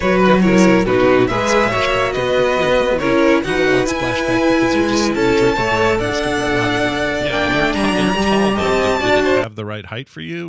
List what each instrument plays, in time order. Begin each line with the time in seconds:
0.00 cello F#3, viola F#4, violin B4 C#5
0.18 violin B4
0.41 viola E4, violin A#4 C#5
0.85 cello B2, viola D#4, violin F#4 B4
1.27 cello G#3, viola G#4, violin B4 E5
1.69 cello A#3, viola F#4, violin C#5
2.12 cello B3, violin B4 D#5
2.98 cello C#4, viola E4, violin A#4 C#5
3.43 cello D#4, viola F#4, violin B4 F#5
3.86 cello E4, viola E4, violin G#5
4.72 cello G#3
5.14 cello C#4, violin A4 A5
5.55 cello A3, viola A4, violin C#5
5.98 cello D4, violin D5 F#5
7.27 cello A#3, viola D4, violin G5
7.53 cello A3
7.73 cello G3, violin A#5
7.92 cello F#3
8.14 cello G3, viola G4
8.55 cello C4, violin D#5 A5
8.99 cello D4, viola F#4, violin D5
9.24 violin C5